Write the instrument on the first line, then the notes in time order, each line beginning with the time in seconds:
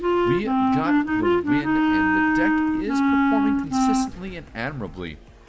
clarinet
0.00 F4
0.43 C4
0.83 D4
1.04 D#4
1.21 F4
1.42 D4
1.62 D#4
2.84 C#4
3.67 C4